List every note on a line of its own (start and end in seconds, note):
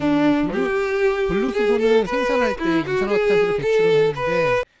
0.00 0.50 D4
0.52 1.53 G4
1.53 1.79 G#4
1.79 2.05 A4
2.05 2.57 B4
2.59 2.84 E4
2.86 3.08 F#4
3.08 3.60 G#4
3.62 4.13 A4
4.15 4.63 B4